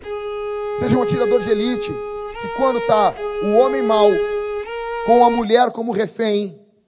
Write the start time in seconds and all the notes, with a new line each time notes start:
0.03 G#4
2.34 A#4
3.17 G#4
4.65 A#4